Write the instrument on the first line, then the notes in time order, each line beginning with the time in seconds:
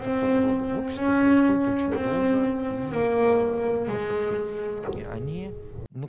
double bass
0.00 C4
0.95 C#4
1.94 C4
2.91 A#3
3.88 G#3